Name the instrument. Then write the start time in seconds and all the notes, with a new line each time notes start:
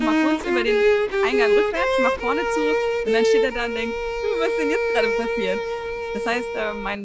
violin
0.00 D#4
0.43 F4
0.65 G#4
1.11 G4
1.30 G#4
1.74 C5
2.19 A#4
3.04 A4
3.49 A#4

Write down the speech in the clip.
mal kurz über den Eingang rückwärts, mach vorne zu und dann steht er da und denkt, was ist denn jetzt gerade passiert? Das heißt, äh, mein,